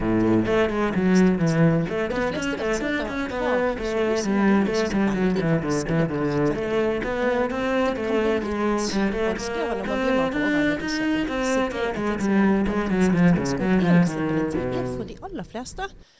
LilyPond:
\new Staff \with { instrumentName = "cello" } { \time 4/4 \tempo 4 = 128 a,4 a8 gis8 fis4 e4 | a8 b8 cis'8 a8 d'8 cis'8 b4 | a4 g4 a8 g8 fis8 e8 | d8 e8 d4 a4 b4 |
c'4 a4 gis4 g8 a8 | ais4 c'4 d'4 dis'4 | c'4 ais8 gis8 g4 gis8 fis8 | f8 cis8 fis8 f8 dis4 b,4 | }